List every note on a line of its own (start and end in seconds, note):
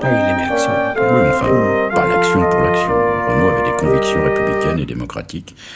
0.00 0.49 C4
0.00 0.47 D#4
0.00 0.48 D#5
0.00 0.95 G5
0.47 0.93 A#3
0.47 0.95 C#4
0.47 0.96 D5
0.93 1.41 A3
0.93 1.92 C4
0.93 1.44 C5
0.93 1.43 F5
1.44 1.92 G3
1.44 1.90 A#4
1.44 1.89 D#5
1.89 2.87 F3
1.89 3.82 F4
1.89 2.85 A4
1.89 2.37 F5
2.40 2.88 D#5
2.85 3.82 A#3
2.85 4.76 A#4
2.85 3.83 D5
3.83 4.77 G3
3.83 4.77 G4
3.83 4.77 D#5